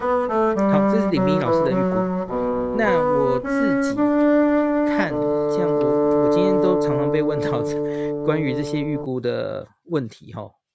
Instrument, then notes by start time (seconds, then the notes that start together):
bassoon
0.00 B3
0.28 A3
0.55 G3
1.15 F#3
1.43 E3
1.69 F#3
2.28 B2
2.83 B3
3.43 C#4
3.95 D4
5.08 D3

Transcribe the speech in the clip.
好，这是李明老师的预估。那我自己看，像我我今天都常常被问到关于这些预估的问题，哈。